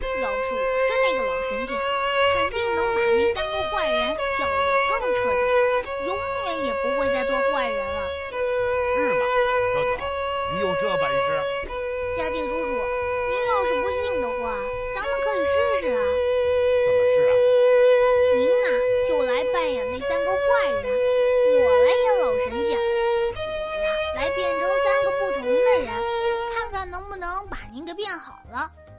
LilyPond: \new Staff \with { instrumentName = "violin" } { \time 4/4 \tempo 4 = 72 c''2 cis''4 ais'4 | dis''4 cis''4 b'4 cis''4~ | cis''2 b'2 | cis''2 b'2~ |
b'2 cis''4 b'4~ | b'1 | cis''4 b'2 ais'4 | dis''4 cis''4. b'8 ais'4 | }